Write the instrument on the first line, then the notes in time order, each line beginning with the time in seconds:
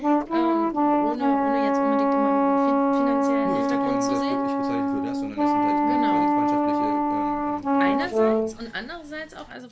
saxophone
0.00 D4
0.26 E4
0.72 D4
1.15 C#4
5.33 D4
7.60 C#4
8.08 A3